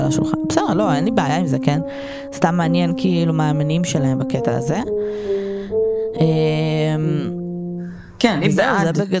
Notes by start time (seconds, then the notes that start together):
0.00 D#4
0.84 C4
1.73 C#4
2.63 C4
3.50 C#4
3.95 C4
4.36 A#3
4.84 G#3
5.24 G3
5.69 A3
6.14 A#3
7.02 F3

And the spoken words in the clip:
על השולחן. בסדר, לא, אין לי בעיה עם זה, כן? סתם מעניין כאילו מה המניעים שלהם בקטע הזה. אמ, כן, אני בעד